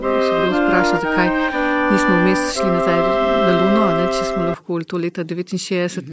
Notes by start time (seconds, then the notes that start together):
0.00 C4 G4 C5 D#5
0.48 D4 F4 F5
0.78 A#4
1.02 D#4 G5
1.25 C5
1.50 B3 D4 D5
2.54 C4 G4 C5 E5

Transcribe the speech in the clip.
se kdo sprašal, zakaj nismo vmes šli nazaj na Luno, ne? če smo lahko to leta 69 mm.